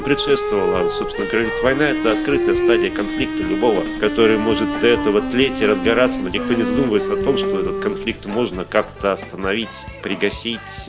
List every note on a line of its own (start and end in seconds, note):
0.00 1.14 G#4
1.14 1.70 A#4
1.70 2.28 D#4
2.31 2.87 F4
2.87 4.01 D#4
4.01 5.16 D4
5.16 6.32 C4
6.34 6.90 B3
6.90 8.06 G3